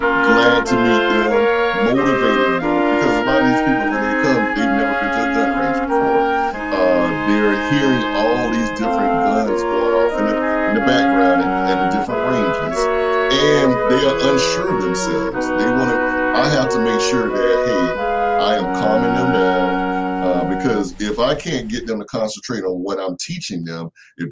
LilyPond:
<<
  \new Staff \with { instrumentName = "flute" } { \time 4/4 \tempo 4 = 92 ais'4 f''2 dis''4 | f''4 g''4 gis''4 f''4~ | f''4 g''4 gis''2~ | gis''4. f''4 cis''4 dis''8~ |
dis''8 f''4 fis''4 e''4.~ | e''8 dis''4 cis''2 b'8~ | b'4. cis''4 dis''4 f''8~ | f''8 fis''2.~ fis''8 | }
  \new Staff \with { instrumentName = "oboe" } { \time 4/4 f'4 c''4 cis''4 c''4 | ais'2 gis'2~ | gis'4 ais'4 c''2~ | c''2~ c''8 ais'4. |
gis'4. ais'4 b'4 cis''8~ | cis''4 b'4. ais'4 fis'8~ | fis'2~ fis'8 b'4.~ | b'8 ais'2.~ ais'8 | }
  \new Staff \with { instrumentName = "clarinet" } { \time 4/4 cis'4 f'4 ais'4 g'4 | f'4 dis'2 cis'4~ | cis'2 dis'2~ | dis'4. c'4 f'4 dis'8~ |
dis'8 cis'2 gis'4 fis'8~ | fis'4 gis'16 a'16 gis'4 fis'8 e'8 dis'8~ | dis'4. fis'2 gis'8~ | gis'8 cis'2.~ cis'8 | }
  \new Staff \with { instrumentName = "bassoon" } { \time 4/4 ais4 a4 ais4 c'4 | d'4 dis'4 c'4 cis'4~ | cis'8 c'8 ais4 gis2~ | gis4. a4 ais4 c'8~ |
c'8 cis'4 fis4 gis4 ais8~ | ais8 b4 e4 fis4 b,8~ | b,4. ais4 b4 gis8~ | gis8 fis2.~ fis8 | }
>>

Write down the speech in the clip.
glad to meet them, motivating them because a lot of these people, when they come, they've never been to a gun range before. Uh, they're hearing all these different guns going off in the in the background at, at the different ranges, and they are unsure of themselves. They want to. I have to make sure that hey, I am calming them down. Uh, because if I can't get them to concentrate on what I'm teaching them, if